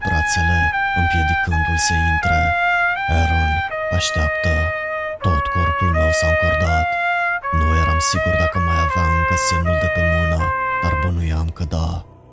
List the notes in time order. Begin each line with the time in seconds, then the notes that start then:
0.00 G#5
0.72 G5
1.50 G#5
2.22 F5
2.96 G5
3.70 D#5
5.20 C#5
5.93 D#5
6.66 F5
7.42 C#5
8.14 D#5
8.53 C#5
8.89 C5
9.64 D#5
10.39 C5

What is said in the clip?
brațele, împiedicându-l să intre. Aaron, așteaptă. Tot corpul meu s-a încordat. Nu eram sigur dacă mai avea încă semnul de pe mână, dar bănuiam că da.